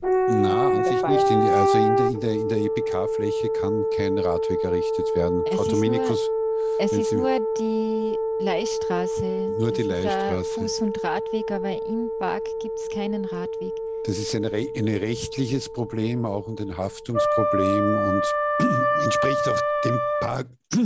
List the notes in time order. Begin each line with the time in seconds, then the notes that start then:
0.02 F#4
1.06 G4
2.14 A4
17.14 D5